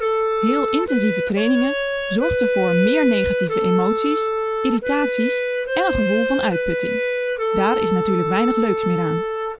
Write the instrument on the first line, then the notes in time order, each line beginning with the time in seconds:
clarinet
0.00 A4
0.87 B4
1.35 C#5
2.19 B4
3.49 A4
4.81 B4
5.66 C5
6.51 B4
7.38 A4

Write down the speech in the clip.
Heel intensieve trainingen zorgden voor meer negatieve emoties, irritaties en een gevoel van uitputting. Daar is natuurlijk weinig leuks meer aan.